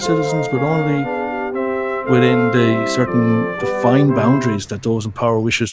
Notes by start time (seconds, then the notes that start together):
0.00 A3 F4 C5 F5
0.27 D#4
0.51 A#3 C#4 A#4
1.02 B3 D4 G#4
1.28 G4
1.52 C4 E5
2.04 A3 A4 F5
2.54 G3 E4 E5
3.06 F3 A4 D5
3.59 G3 B3 G4
4.06 C3 E4 C5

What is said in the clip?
citizens, but only within the certain defined boundaries that those in power wishes